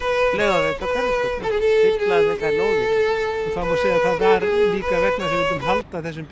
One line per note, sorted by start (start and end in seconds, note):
0.00 0.38 B4
0.38 0.78 C#5
0.80 1.40 B4
1.42 1.51 A4
1.51 1.60 G#4
1.60 1.98 A4
1.98 2.38 G#4
2.39 3.59 A4
3.61 4.19 B4
4.19 4.39 A4
4.39 4.79 G#4
4.81 5.19 B4
5.19 5.59 C#5
5.61 5.81 B4